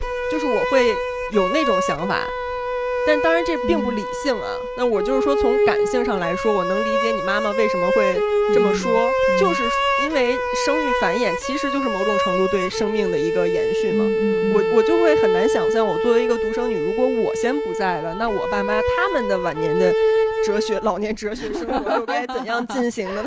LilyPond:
\new Staff \with { instrumentName = "violin" } { \time 4/4 \tempo 4 = 92 b'2 cis''4 b'4~ | b'2.~ b'8 gis'8~ | gis'4. cis''2 c''8~ | c''8 gis'4 c''4 cis''4 b'8~ |
b'4. cis''2 a'8~ | a'1~ | a'1 | b'2 a'2 | }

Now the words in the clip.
就是我会有那种想法。但当然这并不嗯理性啊，那我就是说从感性上来说，我能理解你妈妈为什么会这么说，就是因为生育繁衍其实就是某种程度对生命的一个延续嘛。嗯我我就会很难想象，我作为一个独生女，如果我先不在了，那我爸妈他们的晚年的哲学、老年哲学生活又该怎样进行呢？